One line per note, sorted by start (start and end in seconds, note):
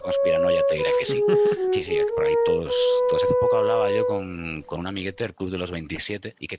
0.00 0.77 C#5
0.77 1.04 B4
1.04 1.56 G#4
1.56 1.83 F#4
1.87 2.08 G#4
2.08 2.62 A#4
2.66 4.27 B4